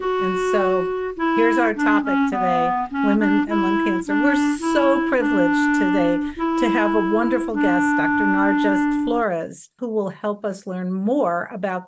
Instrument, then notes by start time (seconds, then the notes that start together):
clarinet
0.00 F#4
1.16 E4
1.74 D4
2.02 C#4
2.30 B3
2.90 C#4
3.17 D4
3.46 E4
4.05 D4
4.58 E4
5.17 D4
6.36 E4
7.51 D4